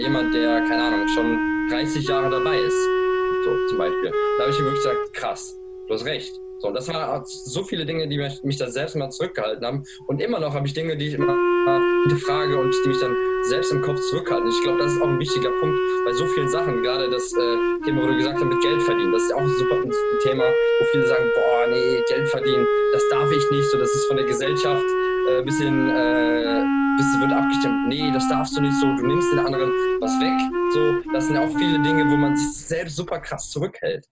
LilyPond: \new Staff \with { instrumentName = "clarinet" } { \time 4/4 \tempo 4 = 59 dis'2 fis'2 | gis'4 fis'2.~ | fis'2. f'4 | fis'2 f'4 fis'4~ |
fis'4 f'8 dis'8 f'4 fis'8 gis'8 | ais'2 gis'2 | fis'4 dis'4 cis'4. c'8 | cis'8 f'8 fis'8 c'8 f'8 dis'8 d'4 | }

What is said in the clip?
jemand, der, keine Ahnung, schon 30 Jahre dabei ist. So zum Beispiel. Da habe ich mir wirklich gesagt, krass, du hast recht. So, und das waren so viele Dinge, die mich, mich da selbst mal zurückgehalten haben. Und immer noch habe ich Dinge, die ich immer hinterfrage und die mich dann selbst im Kopf zurückhalten. Ich glaube, das ist auch ein wichtiger Punkt bei so vielen Sachen. Gerade das äh, Thema, wo du gesagt hast, mit Geld verdienen. Das ist ja auch super ein Thema, wo viele sagen, boah, nee, Geld verdienen, das darf ich nicht. So, das ist von der Gesellschaft äh, bisschen äh, bist, wird abgestimmt, nee, das darfst du nicht so, du nimmst den anderen was weg. So, das sind ja auch viele Dinge, wo man sich selbst super krass zurückhält.